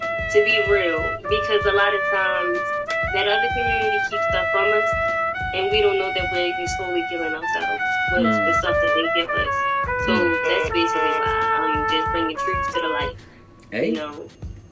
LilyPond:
\new Staff \with { instrumentName = "trumpet" } { \time 4/4 \tempo 4 = 146 e''2. d''4~ | d''2. e''8 fis''8 | g''2 e''2~ | e''4 fis''2.~ |
fis''2 a''8 g''8 fis''4 | e''4 d''4 e''8 d''8 cis''4 | b'2 a'2~ | a'2 cis''4 b'4 | }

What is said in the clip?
To be real, because a lot of times that other community keeps stuff from us, and we don't know that we're slowly killing ourselves with mm. the stuff that they give us. So mm. that's basically why I'm just bringing truth to the light. Hey. You know,